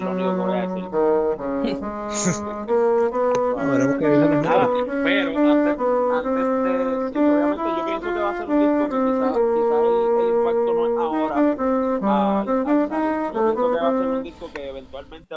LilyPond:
\new Staff \with { instrumentName = "bassoon" } { \time 4/4 \tempo 4 = 135 fis2 dis4 cis4 | gis2 ais4 b4 | cis'4 d'4 b4 cis'4 | d'4 b4 c'2 |
d'4 e'4 f'4 d'4 | c'4 ais2.~ | ais4 dis'8 d'8 c'4 g4 | c'8 d'8 dis'4 a8 b8 c'4 | }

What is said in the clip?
lo único que voy a decir. No, veremos qué dicen los Nada, números. pero antes, antes de, sí, obviamente yo pienso que va a ser un disco que quizás quizás el, el impacto no es ahora al, al salir. Yo pienso que va a ser un disco que eventualmente